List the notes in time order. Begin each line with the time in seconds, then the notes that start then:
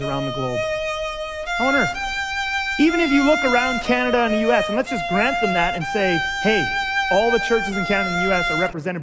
0.00 D#5
1.46 F5
1.94 G5
2.86 F5
3.84 D#5
4.86 F5
5.80 G5
7.72 F5